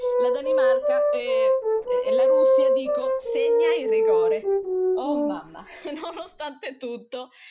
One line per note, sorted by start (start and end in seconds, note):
0.00 0.40 B4
0.42 0.81 C5
0.81 1.21 D5
1.25 1.62 C5
1.62 1.82 A4
1.86 2.03 B4
2.03 2.83 C5
2.85 3.01 D5
3.01 3.21 C5
3.25 3.82 A#4
3.82 4.42 A4
4.43 4.63 G4
4.63 5.03 F#4
5.03 5.43 D4